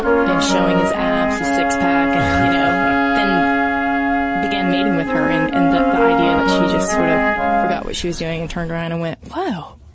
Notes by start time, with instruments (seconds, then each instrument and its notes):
0.00 bassoon A#3, clarinet C#4, oboe F4, flute C#5
0.26 bassoon G#3
0.47 bassoon F#3, oboe A#4, flute D#5
0.93 bassoon G#3, clarinet C4, oboe G#4
1.38 bassoon C#3, clarinet C#4, flute F5
4.60 bassoon C#4
5.04 bassoon C4, clarinet D#4, flute G#5
5.49 clarinet C#4, bassoon C#4, flute F5
5.73 bassoon C4
5.95 bassoon A#3, oboe A#4
6.19 bassoon G#3
6.44 bassoon F#3, flute D#5
6.87 bassoon G#3, clarinet C4, oboe G#4
7.32 bassoon C#3, clarinet G#3, flute F5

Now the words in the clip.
and showing his abs, his six pack, and you know, then began mating with her and, and the, the idea that she just sort of forgot what she was doing and turned around and went, whoa,